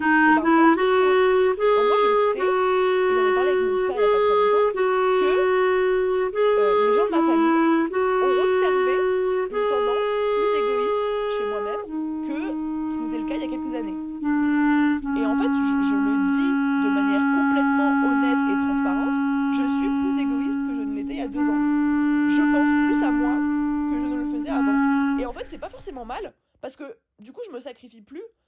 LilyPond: \new Staff \with { instrumentName = "clarinet" } { \time 4/4 \tempo 4 = 76 dis'8 e'8 fis'4 gis'4 fis'4~ | fis'4 gis'4 fis'2 | gis'4 e'4 fis'2 | gis'2. dis'4~ |
dis'2 d'4 cis'4~ | cis'1~ | cis'2. d'4~ | d'2. cis'4 | }